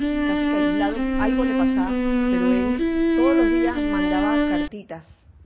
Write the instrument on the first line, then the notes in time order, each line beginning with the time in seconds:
viola
0.00 D4
0.95 C4
1.87 B3
2.79 E4
3.74 D4